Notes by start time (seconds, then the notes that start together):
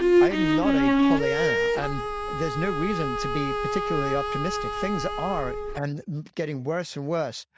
0.00 F4
0.31 D#4
0.61 C#4
1.19 A#4
1.81 G#4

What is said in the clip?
I'm not a Pollyanna, and there's no reason to be particularly optimistic. Things are and getting worse and worse.